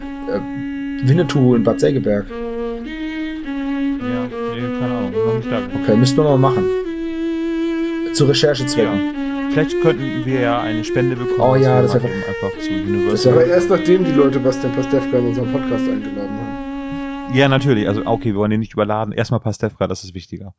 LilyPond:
\new Staff \with { instrumentName = "viola" } { \time 4/4 \tempo 4 = 105 cis'1 | ais4 dis'4 cis'4 b8 ais8 | b4 a8 b8 cis'4 fis'4 | e'2. d'4 |
cis'4 f'8 dis'8 cis'8 dis'8 f'8 fis'8 | gis'4 ais'4 dis'8 f'8 fis'8 f'8 | dis'8 c'8 cis'2 c'4 | cis'1 | }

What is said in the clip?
äh, Winnetou in Bad Sägeberg. Ja, nee, keine Ahnung, noch nicht da gewesen. Okay, müssten wir mal machen. Zu Recherchezwecken. Ja. Vielleicht könnten wir ja eine Spende bekommen. Oh ja, das mal wär- eben einfach zu das Universal. wär- Aber erst nachdem die Leute Bastian Pastewka in unseren Podcast eingeladen haben. Ja, natürlich. Also, okay, wir wollen den nicht überladen. Erstmal Pastefka, das ist wichtiger.